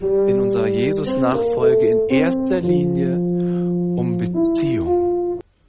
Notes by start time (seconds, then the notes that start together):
0.00 G3
1.06 C4
1.33 A#3
1.58 A3
2.09 C4
2.63 F3
4.34 E4
4.86 F4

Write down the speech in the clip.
in unserer Jesus-Nachfolge in erster Linie um Beziehung.